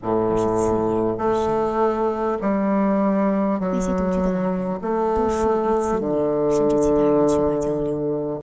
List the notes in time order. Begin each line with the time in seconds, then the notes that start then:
0.02 A2
1.17 A3
2.41 G3
3.59 F#3
4.81 A3
5.99 D3